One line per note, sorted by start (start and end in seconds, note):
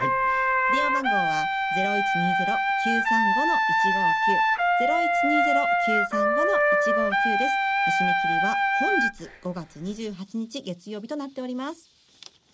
0.00 1.02 C5
1.04 3.05 G5
3.05 4.57 A5
4.58 6.10 F5
6.11 7.11 D5
7.11 9.14 G5